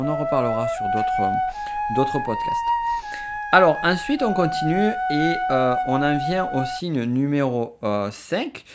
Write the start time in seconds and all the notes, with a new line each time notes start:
0.00 E5
0.75 F#5
1.53 G#5
2.25 A#5
3.01 G#5
4.15 F#5